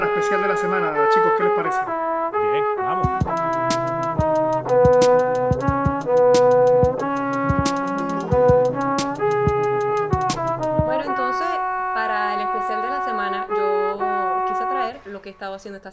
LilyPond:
\new Staff \with { instrumentName = "trombone" } { \time 4/4 \tempo 4 = 129 gis'2 a'4 gis'8 fis'8 | e'4 gis'4 fis'4 e'4~ | e'4 dis'4 b2 | cis'4 b2 cis'4~ |
cis'4.~ cis'16 b4 cis'4 gis'16~ | gis'4.~ gis'16 fis'8 e'8 dis'4 fis'16~ | fis'1~ | fis'4 gis'4 fis'2 | }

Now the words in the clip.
la especial de la semana, chicos, ¿qué les parece? Bien, vamos. Bueno, entonces, para el especial de la semana, yo quise traer lo que he estado haciendo esta